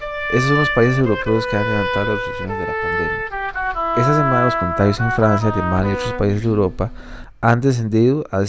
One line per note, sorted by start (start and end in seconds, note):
0.00 1.03 D5
1.04 1.25 C5
1.25 2.48 B4
2.48 3.30 A4
3.30 3.51 G4
3.54 3.74 F#4
3.74 4.98 E4
4.98 5.18 F#4
5.19 5.40 E4
5.40 5.81 D#4
5.81 6.22 B3